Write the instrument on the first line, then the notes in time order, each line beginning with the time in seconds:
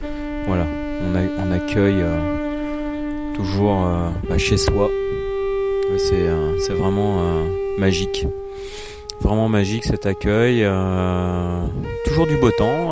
viola
0.01 D4
4.24 G4
8.68 G#4
11.84 A#4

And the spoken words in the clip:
voilà, on, accueille toujours bah, chez soi. c'est, c'est vraiment magique. Vraiment magique cet accueil. toujours du beau temps